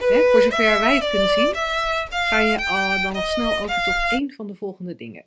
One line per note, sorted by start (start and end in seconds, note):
0.00 0.50 B4
0.50 1.00 E5
1.00 1.53 D5
1.54 2.07 E5
2.11 2.58 F5
2.58 3.10 G5
3.14 3.67 D#5
3.67 4.19 F5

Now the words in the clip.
Hè? Voor zover wij het kunnen zien, ga je al, dan al snel over tot één van de volgende dingen.